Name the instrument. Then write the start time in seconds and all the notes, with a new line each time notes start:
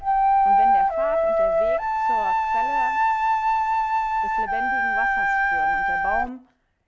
flute
0.00 G5
0.89 E5
1.78 A5
4.46 G5